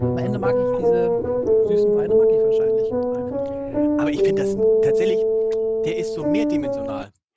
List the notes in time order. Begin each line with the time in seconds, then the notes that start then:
0.00 B2
0.42 B3
0.81 A#3
1.23 B3
1.45 A3
1.64 G#3
2.08 A3
2.90 B3
3.30 C#4
3.73 D4
4.16 G3
4.56 A3
6.22 D4
6.61 C#4